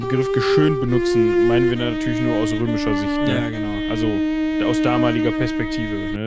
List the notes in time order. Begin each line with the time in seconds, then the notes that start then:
0.00 G4
0.88 F4
1.75 D#4
2.65 D4
3.52 D#4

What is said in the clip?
Begriff geschönt benutzen, meinen wir natürlich nur aus römischer Sicht. Ne? Ja, genau. Also aus damaliger Perspektive. Ne?